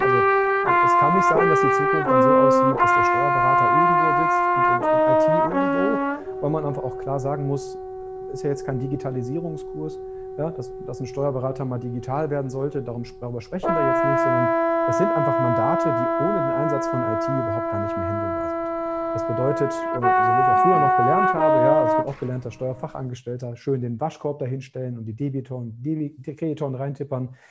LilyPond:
\new Staff \with { instrumentName = "trombone" } { \time 4/4 \tempo 4 = 87 g'4 f'4 g'4 c'4 | f'2. dis'4 | cis'4 fis'2.~ | fis'1~ |
fis'2.~ fis'8. e'16~ | e'1~ | e'1~ | e'4 fis'2 dis'4 | }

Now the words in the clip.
Also äh, es kann nicht sein, dass die Zukunft dann so aussieht, dass der Steuerberater irgendwo sitzt und, und, und IT irgendwo, weil man einfach auch klar sagen muss, ist ja jetzt kein Digitalisierungskurs, ja, dass, dass ein Steuerberater mal digital werden sollte. Darum, darüber sprechen wir jetzt nicht, sondern es sind einfach Mandate, die ohne den Einsatz von IT überhaupt gar nicht mehr handelbar sind. Das bedeutet, äh, so wie ich auch früher noch gelernt habe, ja, also ich bin auch gelernter Steuerfachangestellter, schön den Waschkorb dahinstellen und die Debitoren, die Kreditoren reintippern,